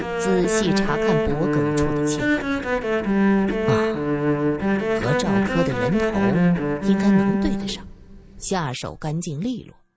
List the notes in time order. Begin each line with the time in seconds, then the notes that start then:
0.00 A#3
0.43 A3
0.65 G3
0.86 A3
1.31 D3
2.19 D4
2.41 C#4
2.63 B3
2.82 A3
3.05 G3
3.50 A3
3.94 D3
4.60 G3
4.80 A3
5.03 B3
5.25 G3
5.48 C4
5.71 B3
5.92 A3
6.13 G3
6.33 F3
6.58 D3
6.80 G3